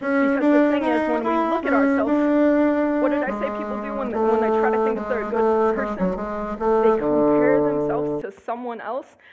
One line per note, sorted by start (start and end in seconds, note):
0.01 0.40 C#4
0.40 0.80 D4
0.80 1.21 D#4
1.23 1.62 E4
1.62 2.03 C#4
2.05 3.26 D4
3.26 4.09 G#3
4.13 4.94 A3
4.94 5.33 G#3
5.33 5.74 A3
5.75 5.95 G#3
5.99 6.16 F#3
6.16 6.57 G#3
6.59 6.98 A3
6.98 8.22 D3